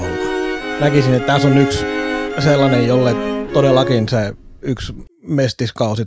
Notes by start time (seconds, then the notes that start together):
0.00 D#4 F#4 A#4 F#5
0.58 C4 D#4 G#4
1.17 C#4 F5
1.72 C4 D#4 F#5
2.29 C#4 F5
2.88 G#3 C4 D#5
3.46 C#3 F4 C#5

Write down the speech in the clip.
ollaan. Näkisin, että tässä on yksi sellainen, jolle todellakin se yksi mestiskausi